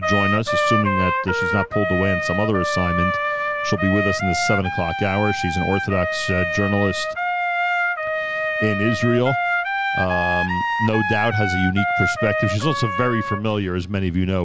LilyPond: \new Staff \with { instrumentName = "trumpet" } { \time 4/4 \tempo 4 = 143 dis''4 d''4 c''4 ais'4 | dis''2 d''2~ | d''4 dis''4 f''4 g''4~ | g''2 dis''2~ |
dis''4 f''2 dis''4~ | dis''2 f''4 g''4 | gis''4 ais''4 gis''4 fis''4 | f''4 dis''4 cis''2 | }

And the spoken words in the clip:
join us, assuming that uh, she's not pulled away on some other assignment. She'll be with us in the seven o'clock hour. She's an Orthodox uh, journalist in Israel. Um, no doubt has a unique perspective. She's also very familiar, as many of you know,